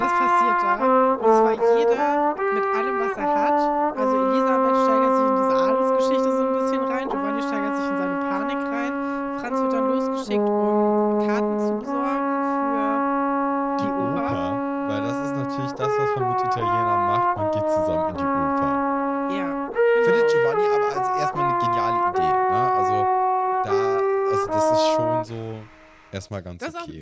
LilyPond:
\new Staff \with { instrumentName = "trombone" } { \time 4/4 \tempo 4 = 76 f'4 c'8 a8 ais8 d'8 g'4 | d'4 c'2.~ | c'4 cis'2. | c'4 gis2 cis'4~ |
cis'1 | gis'8 fis'8 f'4 dis'4 cis'4~ | cis'4 ais'4 gis'8 fis'8 f'4 | fis'2 g'4 dis'4 | }